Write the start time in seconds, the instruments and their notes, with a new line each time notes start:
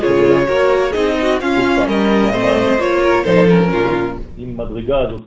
0.00 cello C#3, viola F4, violin G#4 C#5
0.45 cello A#3, viola F#4, violin A#4
0.91 cello C4, viola D#4, violin G#4 D#5
1.21 violin F#4
1.40 viola C#4, cello C#4, violin F4 F5
1.87 cello G3, violin A#4 D#5
2.32 cello A3, viola C4, violin C5
2.78 cello A#3, viola F4, violin C#5
3.03 violin A#4
3.23 cello F3, viola D#4, violin A4 C5
3.49 viola C#4, violin A#4
3.72 cello A#2, violin F4